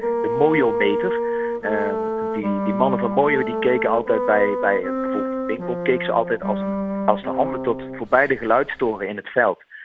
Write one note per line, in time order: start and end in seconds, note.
0.00 1.60 A#3
1.61 2.41 A3
2.41 3.21 G3
3.21 4.01 A3
4.04 4.81 B3
4.81 5.58 C4
5.58 6.38 F3
6.42 7.21 G3
7.21 8.01 C3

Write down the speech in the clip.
De Mojo-meter. Eh, die, die mannen van Mojo die keken altijd bij, bij bijvoorbeeld een Pinkpop, keken ze altijd als, een, als de handen tot voorbij de geluidstoren in het veld